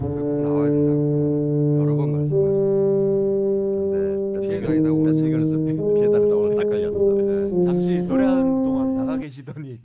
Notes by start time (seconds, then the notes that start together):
0.00 D3
2.29 G3
4.64 D#3
5.77 G#3
6.94 G3
7.50 F3
8.09 C4